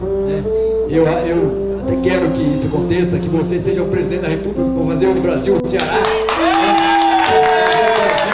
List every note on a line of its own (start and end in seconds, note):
0.00 0.43 G3
0.43 0.88 A3
0.92 1.36 B3
1.36 1.81 G3
1.81 2.72 C4
2.73 3.62 F3
3.62 4.53 G3
4.55 5.45 C4
5.45 5.90 B3
5.92 6.36 A3
6.36 7.26 E4
7.27 8.18 A3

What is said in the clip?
né? Eu, eu até quero que isso aconteça, que você seja o presidente da República, para fazer o Brasil, o Ceará, né?